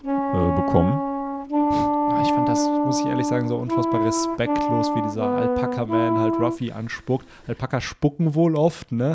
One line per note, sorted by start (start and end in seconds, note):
0.00 1.46 C#4
1.46 3.63 D4
3.63 4.36 E4
4.41 5.14 D4
5.14 5.85 B3
5.85 6.59 E4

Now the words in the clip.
äh, bekommen. Ich fand das, muss ich ehrlich sagen, so unfassbar respektlos, wie dieser Alpaka-Man halt Ruffy anspuckt. Alpaka spucken wohl oft, ne?